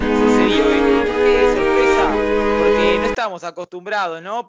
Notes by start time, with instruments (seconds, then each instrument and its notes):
0.00 cello G#3, viola B3, violin D#4 G#4
0.53 cello A#3, viola C#4
1.05 cello B3, viola D#4, violin G#4
1.55 cello A#3, violin G4 A#4
2.08 cello G#3, violin G#4 B4